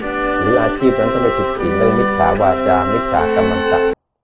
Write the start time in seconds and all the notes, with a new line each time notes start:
0.00 B3 D4 G4 D5
0.77 C4 E5
1.56 G3 B3 D5
2.36 C4 E5
3.17 A3 A4 F#5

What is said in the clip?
หรืออาชีพนั้นต้องไปผิดศีลเรื่องมิจฉาวาจา มิจฉากรรมันตะ